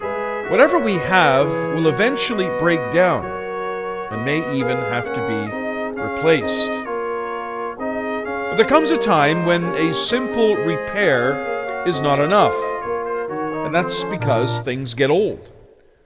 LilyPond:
<<
  \new Staff \with { instrumentName = "trumpet" } { \time 4/4 \tempo 4 = 131 e''2 dis''4 cis''4~ | cis''4 dis''2 cis''4~ | cis''4 dis''4 f''4 fis''4 | dis''4 f''4 dis''4 cis''4~ |
cis''4 dis''4 f''4 dis''8 cis''8 | c''4 cis''4 dis''2 | f''2 dis''4 f''8 dis''8 | cis''8 c''8 cis''4 c''4 ais'4 | }
  \new Staff \with { instrumentName = "horn" } { \time 4/4 b'4 cis''4 b'16 cis''16 b'4. | ais'4 b'2 ais'4~ | ais'4 b'2 ais'4 | gis'2. ais'4~ |
ais'4 gis'2 ais'4 | gis'4 g'4 gis'4 c''4 | cis''2 a'8 ais'8 c''4 | ais'2 a'4 f'4 | }
  \new Staff \with { instrumentName = "trombone" } { \time 4/4 gis'4 fis'2 gis'4 | fis'1~ | fis'2 gis'4 cis'4 | dis'4 cis'4 dis'4 f'4~ |
f'4 dis'4 cis'8. c'16 ais4 | dis'4 cis'4 c'8 dis'8 gis'4~ | gis'4. fis'4. f'4~ | f'4 fis'8 dis'8 c'8 cis'16 dis'16 d'4 | }
  \new Staff \with { instrumentName = "tuba" } { \time 4/4 gis4 ais4 b4 e4 | fis4 b2 fis4~ | fis4 b4 ais8 gis8 ais4 | c'4 cis'4 c'4 ais4~ |
ais4 c'4 cis'4 g4 | gis4 ais4 c'4 gis4 | cis'8 c'8 ais4 c'8 ais8 a4 | ais4 dis4 f4 ais,4 | }
>>